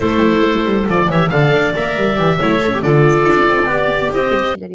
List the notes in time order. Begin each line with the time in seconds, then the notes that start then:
0.00 A3 E4 A4 C5
0.64 G3
0.88 F3 F4 D5
1.08 E3 G4 C#5 E5
1.29 D3 A4 D5 F5
1.51 D4
1.74 A#3 A#4 E5
1.95 G3
2.15 E3 G4
2.38 A3 E4 C#5
2.60 A4
2.73 G4
2.82 D3 F4 A4 D5
3.28 D4
3.48 C4
3.65 B3 G4
3.72 D5
4.13 C4 C5 D#5